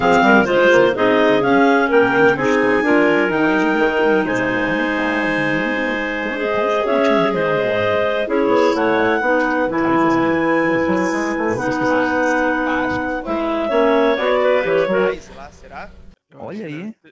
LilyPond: <<
  \new Staff \with { instrumentName = "clarinet" } { \time 4/4 \tempo 4 = 127 f''4 c''4 dis''4 f''4 | g''4 gis''2 g''4~ | g''4 gis''2.~ | gis''4. dis''4 e''4 dis''8~ |
dis''4. cis''4 fis''4.~ | fis''8 gis''2.~ gis''8~ | gis''8 fis''2.~ fis''8 | e''2 d''4 cis''4 | }
  \new Staff \with { instrumentName = "clarinet" } { \time 4/4 gis'8 ais'8 c''4 gis'2 | ais'4 gis'4 ais'2~ | ais'4 c''2.~ | c''2~ c''8 cis''4 c''8~ |
c''4. gis'4 cis''4 b'8~ | b'1~ | b'1~ | b'4 cis''4. b'4 ais'8 | }
  \new Staff \with { instrumentName = "clarinet" } { \time 4/4 c'4 f'4 dis'4 cis'4~ | cis'4 dis'4 f'4 dis'4~ | dis'1~ | dis'4. gis'2~ gis'8~ |
gis'4. e'2 dis'8~ | dis'8 e'2.~ e'8~ | e'8 dis'2.~ dis'8 | e'4 cis'4 fis'4 g'8 fis'8 | }
  \new Staff \with { instrumentName = "bassoon" } { \time 4/4 f8 g8 gis8 ais8 c'4 cis'4 | ais4 c'4 d'4 dis'4 | dis4 gis2.~ | gis2~ gis8 cis'4 gis8~ |
gis4. cis'8 b8 a4 b8~ | b8 e2~ e8 fis8 gis8 | a8 b2.~ b8 | gis4 ais4 b4 e8 fis8 | }
>>